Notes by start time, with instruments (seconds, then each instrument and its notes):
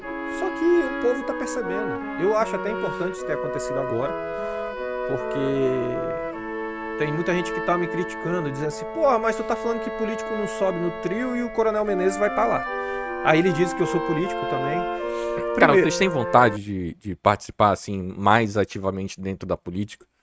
0.00 bassoon C#3, clarinet E4, oboe G#4, flute C#5
0.81 bassoon C#4
1.19 bassoon B3, clarinet D#4
1.59 bassoon A#3, clarinet C#4, oboe F#4
1.99 bassoon G#3, oboe G#4
2.38 bassoon F#3, clarinet F#4, oboe A#4
3.16 bassoon B3, oboe B4, flute D#5
3.94 bassoon E3, clarinet G#4, flute E5
4.36 bassoon G#3
4.72 bassoon B3, clarinet F#4, flute D#5
5.17 bassoon A3
5.52 bassoon G#3, clarinet E4, flute E5
5.92 bassoon E3
6.32 bassoon A3, oboe A4, flute C#5
8.70 clarinet A4, oboe C#5, flute E5
11.84 bassoon D4, oboe D5, flute F5
12.24 bassoon C4
12.63 bassoon B3, clarinet G4, flute G5
13.04 clarinet F4
13.44 bassoon C4, clarinet E4, oboe C5
13.81 bassoon A#3
14.19 bassoon A3, clarinet F4, flute F5
14.98 bassoon A#3, flute D5
15.43 oboe A#4
15.78 bassoon F3, flute C5
16.17 oboe A4
16.39 clarinet D#4